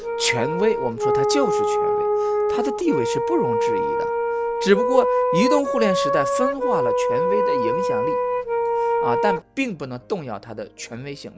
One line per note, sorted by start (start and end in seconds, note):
0.00 0.94 A#4
0.94 2.81 G#4
2.84 4.71 A#4
4.71 5.61 B4
5.61 6.55 C#5
6.58 8.45 B4
8.45 9.38 A#4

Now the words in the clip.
权威，我们说它就是权威，它的地位是不容置疑的。只不过移动互联时代分化了权威的影响力。啊，但并不能动摇它的权威性。